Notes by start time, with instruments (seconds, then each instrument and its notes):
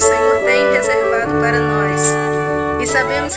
0.00 tuba A3, trombone A4, horn C#5, trumpet E5
0.39 tuba G3, trombone B4, horn D5
0.81 tuba A3, trombone A4, horn C#5
1.02 trombone G4
1.23 tuba D3, trombone F#4, horn A4, trumpet D5
2.46 tuba D4
2.87 tuba C#4, trombone E4, trumpet E5
3.07 trumpet F#5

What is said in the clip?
Senhor tem reservado para nós. E sabemos